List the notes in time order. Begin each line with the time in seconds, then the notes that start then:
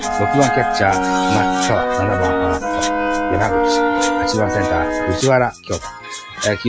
0.00 G#3 B3 G#4 F5
0.87 F#3 C#4 A#4 F#5
1.71 B3 F#4 D#5
2.16 A#3 C#4
2.59 G#3 D#4 B4 F5
3.47 A#3 D4 A#4
3.93 B3
4.35 D#4 F#4 D#5
4.78 G#4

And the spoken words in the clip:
6番キャッチャー、松川。7番ファースト、山口。8番センター、藤原京太。